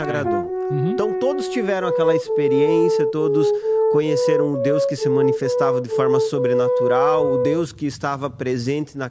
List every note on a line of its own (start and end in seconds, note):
0.00 0.22 F#4
0.23 0.44 F4
0.44 1.79 F#4
1.80 2.25 B4
2.26 3.16 A4
3.17 3.61 G#4
3.61 4.05 A4
4.05 4.50 B4
4.51 4.96 C#5
4.98 5.40 A4
5.40 5.85 B4
5.88 6.32 A4
6.32 7.66 B4